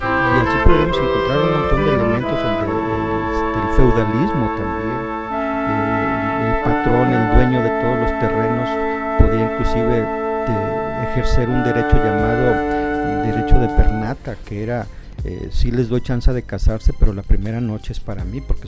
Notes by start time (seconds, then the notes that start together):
0.00 C4 E4 G4 C5
0.22 B3
0.44 A3 A4
0.65 F4 B4
0.87 E3 G4 C5
1.31 F3 A4 D5
1.75 G3 G4 B4
1.98 F4 A4
2.19 G#3 E4 B4 E5
2.65 A3 A4 C#5
5.29 C#4 E5
6.59 D3 D4 F#5
6.83 E3
7.04 F#3
7.25 D3
7.48 A3 C#4 E5
11.47 D3 D4 F#5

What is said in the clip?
y así podríamos encontrar un montón de elementos donde el, este, feudalismo también, eh, el, patrón, el dueño de todos los terrenos, podía inclusive ejercer un derecho llamado derecho de pernata, que era eh, sí les doy chance de casarse, pero la primera noche es para mí porque